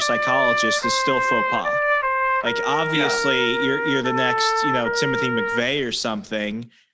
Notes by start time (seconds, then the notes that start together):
0.00 D5
0.82 C5
1.64 D5
2.02 C5
2.44 A#4
4.03 A4
4.84 A#4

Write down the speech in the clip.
psychologist is still faux pas. Like obviously yeah. you're, you're the next, you know, Timothy McVeigh or something,